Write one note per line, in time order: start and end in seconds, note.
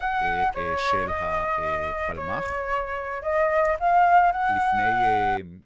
0.00 0.52 F#5
0.54 1.07 C#5
1.07 2.15 D#5
2.15 3.22 C#5
3.22 3.76 D#5
3.79 4.32 F5
4.32 5.37 F#5